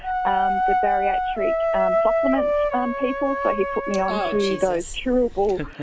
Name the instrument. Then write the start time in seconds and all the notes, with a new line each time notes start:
flute
0.00 F#5
1.35 E5
2.36 D5
2.69 C#5